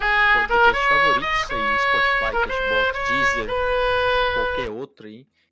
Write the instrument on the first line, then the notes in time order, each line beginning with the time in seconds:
oboe
0.00 G#4
0.49 A#4
0.72 C#5
1.20 D#5
1.49 C#5
2.32 A#4
2.49 C5
2.93 C#5
3.47 B4